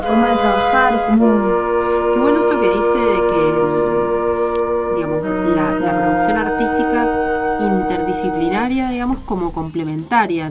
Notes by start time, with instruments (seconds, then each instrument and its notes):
0.00 bassoon G#3, clarinet G#4, oboe B4, flute F5
1.18 bassoon A#3, clarinet F4, oboe A#4, flute D5
5.19 bassoon F#3, clarinet D#4, flute D#5
5.77 bassoon F3, flute F5
6.38 bassoon D#3, flute F#5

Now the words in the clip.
forma de trabajar, cómo... Qué bueno esto que dice de que, mm, digamos, la, la producción artística interdisciplinaria, digamos, como complementaria,